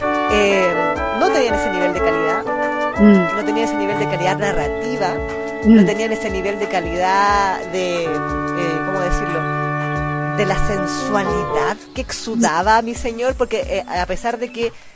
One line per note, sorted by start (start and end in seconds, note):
0.00 0.46 D4
0.00 0.49 F#4
0.00 11.21 A4
0.00 0.48 D5
0.46 0.71 C#4
0.46 0.72 E4
0.46 0.96 E5
0.72 0.96 B3
0.72 0.96 D4
0.96 1.20 C#4
0.96 1.21 E4
0.96 1.45 G5
1.21 1.47 A3
1.21 1.46 C#4
1.47 1.95 D4
1.47 1.96 D4
1.47 1.93 F#5
1.93 2.45 A3
1.93 2.45 C#4
1.93 2.41 E5
2.45 2.94 B3
2.45 2.93 D4
2.45 2.93 D5
2.93 3.39 C#4
2.93 3.41 E4
2.93 3.41 E5
3.39 3.88 D4
3.39 4.40 D4
3.39 4.39 F#5
3.91 4.38 D3
4.38 8.04 A3
4.38 8.04 C#4
4.38 8.04 E5
8.04 10.72 D3
8.04 11.21 F#4
8.04 11.70 D5
10.75 10.98 D4
10.98 11.23 C4
11.22 11.47 B3
11.22 11.70 F4
11.22 11.47 G#4
11.47 11.70 A3
11.47 11.70 A4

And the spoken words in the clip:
eh, no tenían ese nivel de calidad. Mm. No tenían ese nivel de calidad narrativa, no mm. tenían ese nivel de calidad de, eh, ¿cómo decirlo? De la sensualidad que exudaba a mi señor, porque eh, a pesar de que,